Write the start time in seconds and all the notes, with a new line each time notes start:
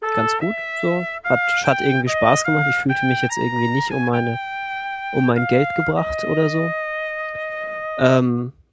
0.02 A4
0.40 E5
1.23 F5
1.63 G5
2.06 D#5
2.44 F5
2.88 G5
3.29 A#5
3.90 G#5
4.12 G5
5.34 F5
5.96 D#5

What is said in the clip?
ganz gut. So hat hat irgendwie Spaß gemacht. Ich fühlte mich jetzt irgendwie nicht um meine um mein Geld gebracht oder so. Ähm,